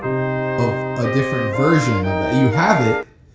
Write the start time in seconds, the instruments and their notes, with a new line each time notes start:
0.00 tuba C3, trombone D#4, horn G4, trumpet C5
1.01 tuba C4, trombone G4, horn C5, trumpet D#5
1.52 tuba D4, trombone F4, trumpet F5
1.82 horn A#4
2.03 trombone D#4, tuba D#4, trumpet G5
2.52 tuba A#3, trombone D4, trumpet F5
2.78 horn G#4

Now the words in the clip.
of a different version of that. You have it,